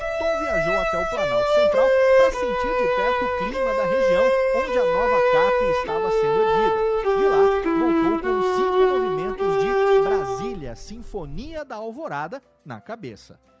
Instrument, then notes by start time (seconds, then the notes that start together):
violin
0.00 E5
1.17 D5
1.73 C5
2.33 B4
3.52 C5
4.67 B4
5.87 A4
7.04 G4
7.64 E4
8.22 F#4
9.36 G4